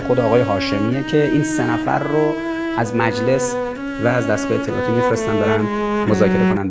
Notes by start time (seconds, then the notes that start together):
0.00 C#4
0.92 D#4
1.89 E4
2.82 B3
3.76 C#4
4.68 B3
5.14 A3
5.60 G#3
6.10 F#3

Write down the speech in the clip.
خود آقای هاشمیه که این سه نفر رو از مجلس و از دستگاه اطلاعاتی میفرستن برن مذاکره کنن